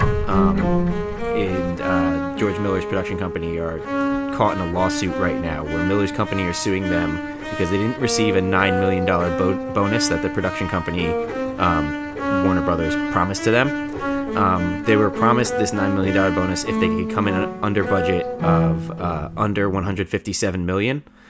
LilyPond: \new Staff \with { instrumentName = "double bass" } { \time 4/4 \tempo 4 = 101 gis8 g8 f8 gis8 ais8 c'8 cis'4 | gis2~ gis8 cis'4 dis'8 | d'8 c'4 d'4 dis'4 d'8~ | d'8 dis'4 ais4 b4 c'8~ |
c'8 d'4 dis'4 ais8 c'8 d'8~ | d'8 cis'4 d'4 e'8 d'8 cis'8 | a8 d'8 cis'8 a8 b8 cis'8 d'4 | a4 fis4 b4 e4 | }